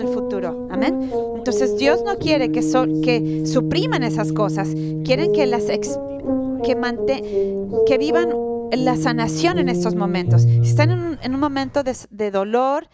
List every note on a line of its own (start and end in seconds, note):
0.00 0.73 B3
0.74 1.10 C4
1.11 1.46 A#3
1.46 1.82 G#3
1.83 2.20 A#3
2.20 5.13 D#3
5.15 5.86 G#3
5.86 6.22 C#4
6.25 6.59 C4
6.59 6.96 A#3
6.96 7.31 G#3
7.31 7.68 G3
7.72 8.07 A3
8.07 8.75 A#3
8.75 9.49 D#3
9.52 10.25 F3
10.25 10.99 A#2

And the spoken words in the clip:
el futuro. Amén. Entonces Dios no quiere que, que supriman esas cosas, quieren que las que, que vivan la sanación en estos momentos. Si están en un, momento de, dolor,